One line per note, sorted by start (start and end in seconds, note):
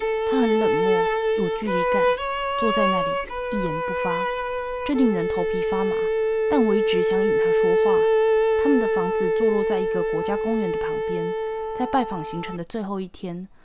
0.00 1.63 A4
1.66 2.17 B4
2.17 3.26 C#5
3.29 4.92 B4
4.93 12.57 A4